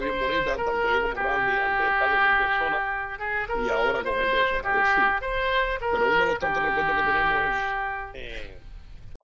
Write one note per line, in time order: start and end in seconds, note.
0.00 0.56 C5
0.56 1.15 A#4
1.15 3.18 G4
3.18 3.47 G#4
3.48 4.04 A#4
4.04 4.63 C5
4.63 5.21 G4
5.21 5.79 C5
5.80 6.39 A#4
6.41 8.16 G4